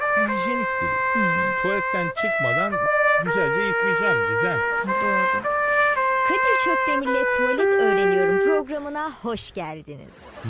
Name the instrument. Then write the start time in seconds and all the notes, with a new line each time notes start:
trumpet
0.00 D5
0.28 C5
2.15 E5
2.71 D5
3.26 A#4
4.87 C5
5.43 D5
5.96 C5
7.05 B4
7.57 G4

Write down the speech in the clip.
Hijyenik değil. Tuvaletten çıkmadan güzelce yıkayacaksın Gizem. Doğru. Kadir Çöpdemir'le Tuvalet Öğreniyorum programına hoş geldiniz.